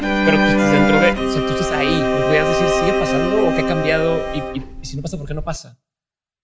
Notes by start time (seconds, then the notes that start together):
0.00 G3 D4 B4 G5
0.58 F5
1.14 C4 G4 D#5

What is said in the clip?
Pero tú estás dentro de, o sea, tú estás ahí. ¿Me podrías decir, sigue pasando o qué ha cambiado? Y, si no pasa, ¿por qué no pasa?